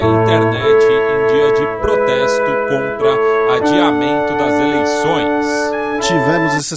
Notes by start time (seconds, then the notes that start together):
0.00 A2 A3 E4 C#5
0.59 A3 E4 A4
1.79 G#3 B4
2.98 A3 A4 C#5
3.60 D4 F#5
5.71 G#5
5.97 C#4 E4 A5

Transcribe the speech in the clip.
a internet em dia de protesto contra adiamento das eleições. Tivemos essa